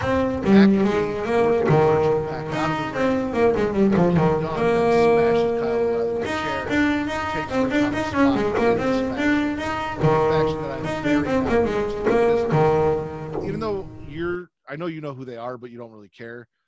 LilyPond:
\new Staff \with { instrumentName = "double bass" } { \time 4/4 \tempo 4 = 144 c'4 g4 gis4 ais4 | dis2 dis'4 c'4 | ais8 gis8 g8 f8 dis4 ais4~ | ais2. dis'4 |
d'4 dis'4 c'8 d'8 dis'8 cis'8 | gis8 ais8 c'4 d'4 dis'4 | dis2 dis'8 d'8 c'8 ais8 | gis4 ais4 dis2 | }